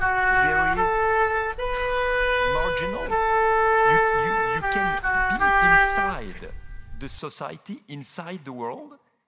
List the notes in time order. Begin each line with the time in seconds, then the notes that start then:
0.00 F#4
0.76 A4
1.58 B4
3.09 A4
4.61 G4
5.02 F#4
5.39 G4